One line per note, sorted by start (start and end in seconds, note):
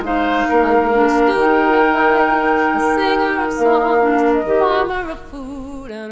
0.00 0.44 G#3
0.00 0.91 D#4
0.00 0.48 C5
0.00 1.37 F5
0.48 1.34 A#3
0.48 4.89 A#4
0.92 1.36 D4
1.34 3.55 D#3
1.34 4.00 D#4
1.34 3.56 G5
3.56 4.44 A#3
3.56 4.33 F5
4.00 4.44 D4
4.33 4.88 D#5
4.44 4.89 D#3
4.44 4.90 G4